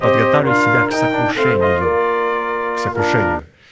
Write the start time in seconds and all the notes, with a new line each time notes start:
0.00 C4 G4 C5 D#5
0.42 D4 F4 A#4
0.49 F5
0.90 D#4 G5
1.12 D4
1.35 A3 C4 C5 F5
1.60 F4 D#5
1.80 A#3 A#4 D5
2.93 D4 F4 A#4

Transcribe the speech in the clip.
подготавливает себя к сокрушению, к сокрушению.